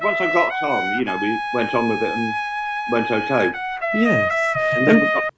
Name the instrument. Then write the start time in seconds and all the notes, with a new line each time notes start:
trumpet
0.00 E5
0.50 F#5
1.05 G#5
3.53 F#5
3.80 E5
4.05 D#5
4.30 E5
4.54 D#5